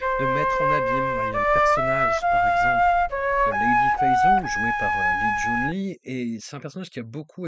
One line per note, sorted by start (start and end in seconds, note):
0.00 1.33 C5
1.33 1.75 D5
1.75 2.20 E5
2.21 3.09 F5
3.09 3.51 C#5
3.51 3.95 G#5
3.96 4.40 F#5
4.42 5.72 G#5